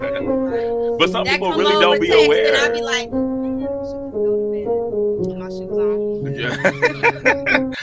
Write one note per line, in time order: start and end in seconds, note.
0.00 0.23 C#4
0.26 0.50 C4
0.50 1.02 A#3
1.02 1.53 F#3
1.53 2.05 G#3
2.08 2.58 A3
2.58 3.10 A#3
3.12 3.61 C4
3.61 4.12 C#4
4.12 4.64 G#3
4.65 4.90 A#3
4.90 5.16 G#3
5.18 5.69 F#3
5.69 6.21 G#3
6.21 7.23 C#3
7.23 7.49 C#4
7.51 7.74 C4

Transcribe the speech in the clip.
Like but some people really don't be aware. And I'd be like, man, I should just go to bed, put my shoes on. yeah.